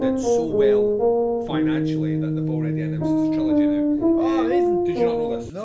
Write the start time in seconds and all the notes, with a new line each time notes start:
0.00 C4
0.23 A#3
0.52 G#3
0.99 A#3
1.49 D#3
3.00 D#4
3.48 D4
4.01 E4
4.50 F4
4.95 A#3